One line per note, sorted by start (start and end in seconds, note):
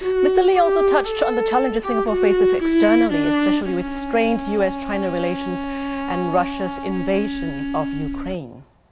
0.01 0.53 F#4
0.54 1.04 G4
1.04 1.82 A4
1.83 2.07 G4
2.07 2.59 F#4
2.60 3.09 E4
3.09 3.62 D4
3.65 8.34 C#4